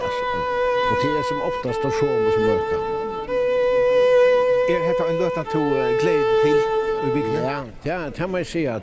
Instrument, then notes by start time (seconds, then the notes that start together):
violin
0.00 B4
1.67 A4
3.27 B4
5.43 A4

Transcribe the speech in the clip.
Alltså. Och det är som oftast de som som möta. Är detta en lötna to glädje till i bygden? Ja, det kan man säga.